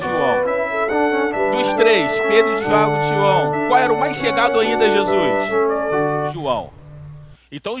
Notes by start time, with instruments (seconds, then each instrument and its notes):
0.00 tuba B3, trombone F#4, horn B4, trumpet D5
0.45 tuba C#4, trombone E4, trumpet E5
0.71 horn A4
0.88 trombone D4, tuba D4, trumpet F#5
1.11 trombone C#4
1.29 tuba G3, trombone D4, trumpet E5
1.36 horn B4
1.53 trumpet F#5
1.67 trumpet G5
1.74 tuba A3, horn A4, trumpet E5
2.22 trombone C#4
2.60 tuba D3, trombone D4, trumpet F#5
3.51 tuba D4, trumpet E5
3.72 trumpet F#5
3.95 tuba C#4
4.17 tuba B3, trombone C#4, horn C#5
4.40 tuba A#3
4.60 tuba B3, trombone D4, horn F#4
4.83 tuba A3
5.04 tuba G3, horn B4, trumpet E5
5.48 tuba A3, trombone C#4, horn A4
5.68 trumpet D5
5.90 tuba D3, trombone F#4